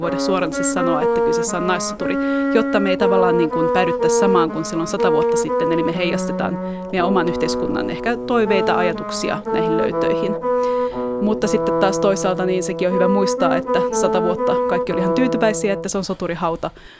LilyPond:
\new Staff \with { instrumentName = "bassoon" } { \time 4/4 \tempo 4 = 121 cis4 cis'8 c'8 ais4 gis4 | cis'2 ais4 b4 | ais4 gis4 ais4 b4 | fis2 b,2~ |
b,4 a4 gis4 a4 | e4 b4 b,4 e4~ | e2 b4 c'8 b8 | a4 b4 e2 | }